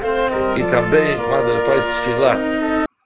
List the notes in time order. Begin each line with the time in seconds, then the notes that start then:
0.00 A3 C4 C5 F5
0.28 G3 A#4 D#5
0.56 F3 F4 A4 D5
0.88 D#5
1.16 A#3 A#4 D5
2.28 C4 D#4 D#5
2.60 A4